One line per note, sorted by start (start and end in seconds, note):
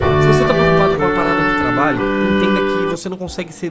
0.00 0.46 D3
0.00 0.96 A3
0.00 0.49 F#4
0.00 0.98 D5
0.46 0.95 E3
0.46 0.97 G4
0.96 1.96 F#3
0.96 2.93 D4
0.96 1.96 A4
0.96 1.97 A4
1.97 2.95 G3
1.97 2.95 G4
1.97 2.95 B4